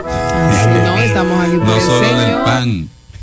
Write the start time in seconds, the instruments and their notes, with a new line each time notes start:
0.00 bassoon E3, clarinet B3, oboe G#4, flute E5
1.06 clarinet E4, flute B4
1.57 bassoon A3, oboe A4, flute C#5
1.79 bassoon B3, flute D5
2.09 bassoon C#4, flute E5
2.33 oboe G4